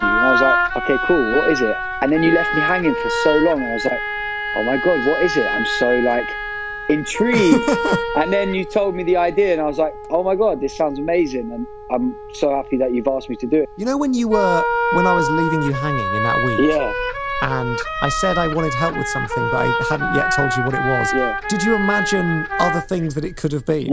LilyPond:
\new Staff \with { instrumentName = "oboe" } { \time 4/4 \tempo 4 = 84 f'4 fis'2 gis'4 | ais'4 gis'2.~ | gis'2 ais'2 | gis'1~ |
gis'1 | ais'2 cis''4. b'8 | cis''8 ais'8 dis''4 cis''8 gis'8 ais'4 | fis'4 g'4 gis'4. g'8 | }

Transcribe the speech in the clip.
you. And I was like, okay, cool. What is it? And then you left me hanging for so long. And I was like, oh my God, what is it? I'm so like intrigued. and then you told me the idea. And I was like, oh my God, this sounds amazing. And I'm so happy that you've asked me to do it. You know, when you were, when I was leaving you hanging in that week? Yeah. And I said I wanted help with something, but I hadn't yet told you what it was. Yeah. Did you imagine other things that it could have been?